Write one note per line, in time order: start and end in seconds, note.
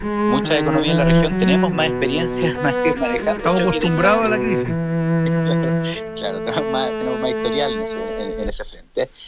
0.01 0.44 G#3
0.44 0.85 D#3
0.85 1.28 E3
1.29 1.71 F#3
1.71 2.54 B2
2.54 2.97 B3
2.97 3.18 A#3
3.21 3.39 G#3
3.39 3.82 A#3
3.83 4.22 B3
4.22 4.65 B2
4.67 5.94 E3
5.94 8.49 A3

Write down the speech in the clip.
muchas economías en la región tenemos más experiencia manejando. Estamos acostumbrados a la crisis. claro, claro tenemos, más, tenemos más historial en ese, en, ese frente.